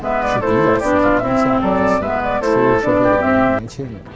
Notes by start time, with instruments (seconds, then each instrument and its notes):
0.00 bassoon G#3, clarinet B3, oboe B4, flute E5
0.22 flute D5
0.40 bassoon A3, clarinet E4, oboe A4, flute C5
0.79 bassoon B3, clarinet D4, oboe G4, flute D5
1.02 oboe F4
1.18 bassoon C4, clarinet C4, oboe E4, flute E5
1.61 bassoon F#3, oboe A4, flute D5
2.00 bassoon G#3, clarinet B3, oboe B4, flute E5
2.23 flute D5
2.40 bassoon A3, clarinet E4, oboe A4, flute C5
2.81 bassoon B3, clarinet D4, flute D5
3.03 oboe G4
3.18 clarinet C4, bassoon C4, flute E5